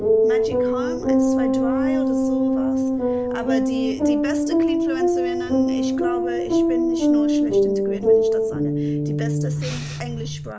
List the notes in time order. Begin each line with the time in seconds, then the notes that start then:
0.00 A3
0.50 B3
1.04 C4
2.99 B3
3.45 C4
3.99 D4
4.50 E4
4.98 F4
5.50 C4
5.98 F4
6.50 E4
6.99 D4
7.50 G3
8.03 A3
8.52 D3